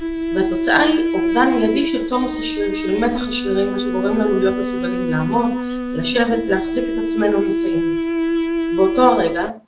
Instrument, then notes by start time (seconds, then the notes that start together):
viola
0.00 E4
2.11 D#4
3.16 B3
6.31 E4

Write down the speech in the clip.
והתוצאה היא אובדן מיידי של תונוס השריר, של מתח השרירים, מה שגורם לנו להיות מסוגלים לעמוד, לשבת, להחזיק את עצמנו נישאים. באותו הרגע,